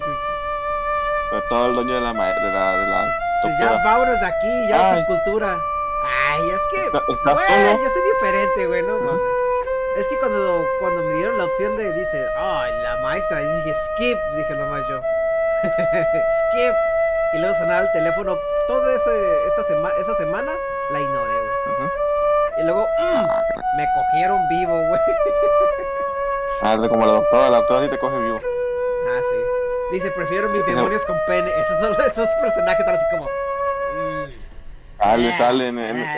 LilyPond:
\new Staff \with { instrumentName = "flute" } { \time 4/4 \tempo 4 = 56 d''2 e''4 f''4 | e''4 d''2 c''4 | b'4 c''2 dis''4~ | dis''2 e''2~ |
e''4 d''2 cis''4~ | cis''8 d''8 e''4 fis''4 e''8 d''8 | cis''4 d''4 cis''8 b'4. | cis''4 dis''4 e''4 cis''4 | }